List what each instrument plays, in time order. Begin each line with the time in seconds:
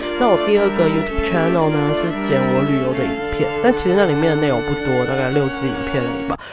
0.00 cello A#3, viola D4, violin F4 D5
0.29 cello A3
0.53 cello G3, violin A#4 E5
1.07 cello A3, viola C#4, violin A4
1.32 violin G4
1.58 cello A#3, viola D4, violin F4 D5
1.89 cello A3
2.09 cello G3, violin A#4 E5
2.64 cello A3, viola C#4, violin A4
2.93 violin F5
3.17 cello D3, viola D4
3.71 violin F#5
4.78 cello D4
5.29 cello A#3, viola C#4, violin C#5